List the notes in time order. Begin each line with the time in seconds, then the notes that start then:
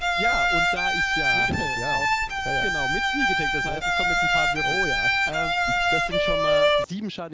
0.00 F5
0.76 G5
1.52 A5
2.29 G5
3.80 F5
4.55 G5
5.33 F5
6.11 D5